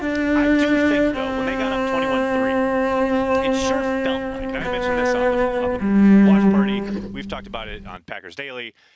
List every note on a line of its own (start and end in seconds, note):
0.00 1.14 D4
1.14 4.60 C4
4.64 5.79 B3
5.80 6.95 G3